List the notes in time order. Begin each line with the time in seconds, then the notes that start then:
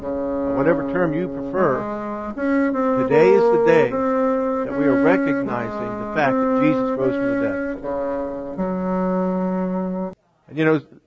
0.00 C#3
1.55 G#3
2.36 C#4
2.72 C4
3.09 A#3
3.90 C4
4.68 C#4
5.45 G#3
6.22 C4
6.98 C#4
7.81 C#3
8.56 F#3